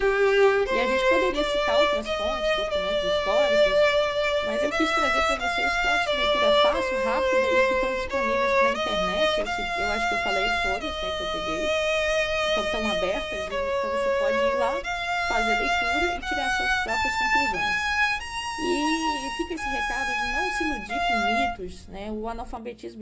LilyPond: \new Staff \with { instrumentName = "violin" } { \time 4/4 \tempo 4 = 89 g'4 c''4 d''4 dis''4 | d''2. e''4 | f''4 d''4 c''2 | cis''4 dis''4 f''2 |
dis''1 | cis''2 f''2 | fis''4 a''4 gis''4 ais''4~ | ais''4 gis''2 f''4 | }